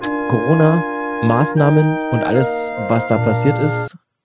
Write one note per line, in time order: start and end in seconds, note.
0.00 1.57 D4
0.00 1.56 F4
0.00 2.73 A#4
0.00 1.56 G#5
1.56 2.33 D#4
1.56 3.10 D#4
1.56 2.33 G5
2.33 3.11 A#3
2.33 3.88 F5
2.73 3.11 C5
3.10 3.88 A#2
3.10 3.88 D4
3.10 3.50 A#4
3.50 3.88 G#4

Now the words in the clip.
Corona, Maßnahmen und alles, was da passiert ist.